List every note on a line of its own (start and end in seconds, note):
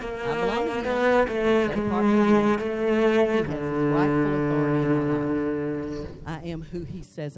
0.00 0.84 A#3
0.84 1.27 B3
1.27 1.70 A3
1.74 2.58 G#3
2.58 3.44 A3
3.46 6.04 D3